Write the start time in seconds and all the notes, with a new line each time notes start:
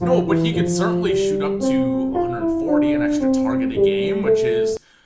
0.00 F3
0.26 E3
0.55 F3
1.06 G3
1.59 C4
2.14 F4
2.39 E4
2.67 D4
3.20 C4
3.75 G3
4.23 A3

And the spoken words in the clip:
No, but he could certainly shoot up to 140, an extra target a game, which is